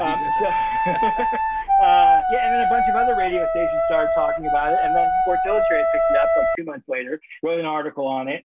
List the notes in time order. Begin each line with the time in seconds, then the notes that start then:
0.00 A5
1.67 G5
2.20 F#5
3.30 E5
4.39 F#5
5.46 E5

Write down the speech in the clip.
Um, so, uh, yeah, and then a bunch of other radio stations started talking about it, and then Sports Illustrated picked it up like two months later, wrote an article on it